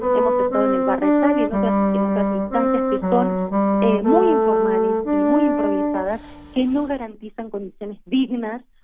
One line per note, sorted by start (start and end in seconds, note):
0.00 0.50 B3
0.50 0.99 C4
0.99 1.50 D4
1.51 2.49 G3
2.49 3.00 C4
3.01 3.50 F#3
3.50 4.00 G3
4.03 5.04 A3
5.04 6.04 D4